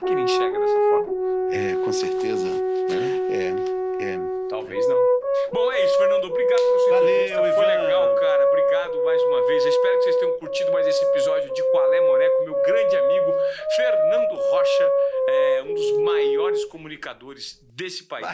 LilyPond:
\new Staff \with { instrumentName = "horn" } { \time 4/4 \tempo 4 = 115 fis'4 gis'4 fis'2~ | fis'1~ | fis'4 b'4 cis''8 b'8 cis''4 | b'2 dis''4 cis''4~ |
cis''4 b'2. | cis''2 c''2 | cis''2 dis''4. cis''8~ | cis''4 c''4 gis'2 | }